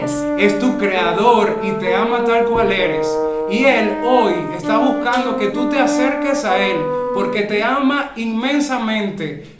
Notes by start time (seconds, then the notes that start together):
0.00 D4
0.94 A3
1.83 A#3
2.75 D#3
3.69 D#4
4.62 D4
5.09 C4
5.53 D4
6.46 B3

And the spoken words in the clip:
Es. es tu creador y te ama tal cual eres. Y Él hoy está buscando que tú te acerques a Él porque te ama inmensamente